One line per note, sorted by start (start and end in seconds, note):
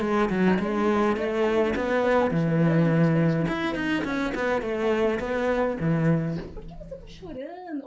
0.00 0.29 G#3
0.29 0.58 F#3
0.59 1.16 G#3
1.16 1.74 A3
1.75 2.31 B3
2.31 3.46 E3
3.47 3.74 E4
3.74 4.03 D#4
4.04 4.33 C#4
4.35 4.61 B3
4.61 5.19 A3
5.19 5.77 B3
5.80 6.37 E3